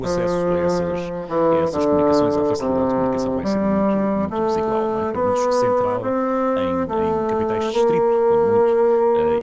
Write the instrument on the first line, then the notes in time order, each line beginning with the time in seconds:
bassoon
0.03 F3
1.28 E3
1.71 D3
2.58 C3
3.42 G3
4.29 A3
5.13 B3
6.02 C4
6.88 A3
7.72 A#3